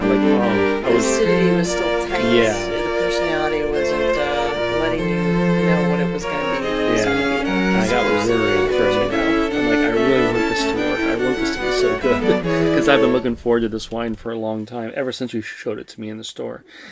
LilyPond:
<<
  \new Staff \with { instrumentName = "violin" } { \time 4/4 \tempo 4 = 145 g'8 a'8 ais'4 c''2 | d''4 f''4 d''2~ | d''4 c''4 d''2 | c''2. cis''4 |
dis''4 f''4 fis''4 f''4 | fis''4 d''4 e''4 fis''4 | e''4 a''4 g''4 fis''4~ | fis''4 e''8 d''8 cis''8 d''8 cis''4 | }
  \new Staff \with { instrumentName = "violin" } { \time 4/4 d'4 g'4 f'8 g'8 a'4 | ais'4 c''4 ais'2~ | ais'4 c''4. ais'16 a'16 ais'4 | a'2. ais'4 |
gis'2 ais'4 b'4 | cis''4 b'4 a'2~ | a'1 | d''8 cis''8 b'8 a'8 gis'4 a'4 | }
  \new Staff \with { instrumentName = "viola" } { \time 4/4 ais8 c'8 d'4 c'4 f'4~ | f'1~ | f'1~ | f'1 |
dis'4 cis'2 gis'4 | fis'2 e'4 d'4 | cis'8 d'8 e'8 cis'8 d'8 e'8 fis'8 e'8 | fis'4 b4 e'2 | }
  \new Staff \with { instrumentName = "cello" } { \time 4/4 g2 a4 f4 | ais4 a4 ais2~ | ais4 a4 ais4 ais,4 | f2. ais8 c'8~ |
c'4 cis'4 fis4 gis4 | ais4 b4 cis'4 d'4 | a8 b8 cis'8 a8 b8 cis'8 d'8 cis'8 | b8 a8 gis8 fis8 e4 a4 | }
>>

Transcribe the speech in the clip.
I'm like, oh, I the was acidity was still tight. Yeah, the personality wasn't uh, letting you know what it was going to be. It was yeah, going to be like and I got worried for a minute. You know. I'm like, I really want this to work. I want this to be so good because I've been looking forward to this wine for a long time, ever since you showed it to me in the store.